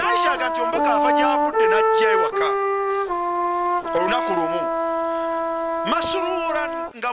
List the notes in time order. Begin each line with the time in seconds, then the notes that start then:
0.00 F4
0.36 E4
0.76 D4
1.52 A4
2.32 G4
3.07 F4
3.83 E4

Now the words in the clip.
aisha aga nti omubaka ava gyavudde najja ewaka olunaku lumu. Masururan nga